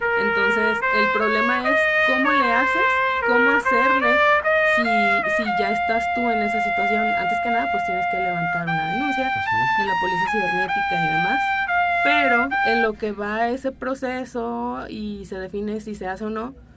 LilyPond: \new Staff \with { instrumentName = "trumpet" } { \time 4/4 \tempo 4 = 149 ais'2 c''4 cis''4 | dis''4. cis''8 c''2 | ais'4 c''4 d''4 dis''4 | f''4 dis''8 f''2~ f''8~ |
f''1~ | f''4. g''2 a''8~ | a''8 ais''4 gis''4 g''4.~ | g''4 f''2 g''4 | }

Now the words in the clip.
Entonces, el problema es cómo le haces, cómo hacerle si, si ya estás tú en esa situación, antes que nada, pues tienes que levantar una denuncia en la policía cibernética y demás. Pero en lo que va ese proceso y se define si se hace o no,